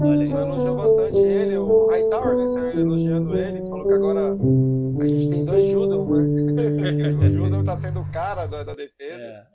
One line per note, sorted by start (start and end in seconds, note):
0.00 0.28 D4
0.30 0.55 C#4
0.55 0.81 B3
0.81 1.09 A3
1.12 1.66 G3
1.66 2.21 A3
2.23 2.72 B3
2.72 3.28 E3
3.31 3.83 F#3
3.83 4.38 G3
4.42 4.94 C3
4.94 5.49 D3
5.50 6.06 G3
6.06 7.16 D3
7.19 7.74 G2